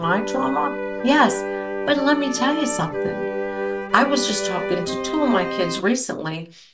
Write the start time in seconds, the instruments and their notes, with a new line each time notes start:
0.00 tuba G3, horn D4, violin B4, trumpet B4
0.99 trumpet G4
1.94 tuba F#3, trumpet A4, violin D5
2.90 tuba G3, trumpet G4, violin B4
3.88 horn G4, trumpet B4, violin D5
4.84 tuba C4, trumpet C5, violin D#5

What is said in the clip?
my trauma? Yes. But let me tell you something. I was just talking to two of my kids recently,